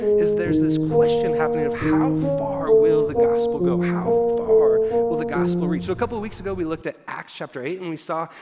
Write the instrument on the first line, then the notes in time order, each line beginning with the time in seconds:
tuba
0.00 G#3
0.45 D#3
0.90 A#3
1.81 D#3
2.21 C#4
2.65 A3
3.14 A#3
3.58 F3
4.05 A#3
4.46 A3
4.90 A#3
5.34 F3